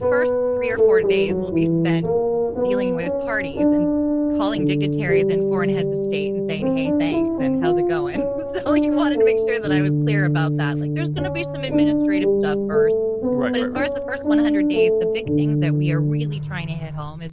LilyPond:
\new Staff \with { instrumentName = "tuba" } { \time 4/4 \tempo 4 = 118 b4. a8 g8 fis8 e4 | ais4 b4 cis'4 d'4~ | d'4 d4 g2~ | g4 c'8 d'8 e'8 c'8 f'4 |
cis'4 d'4 a4 d4~ | d2 cis'4 d'4 | g4 a4 b4 cis'4 | d'4 a4 d2 | }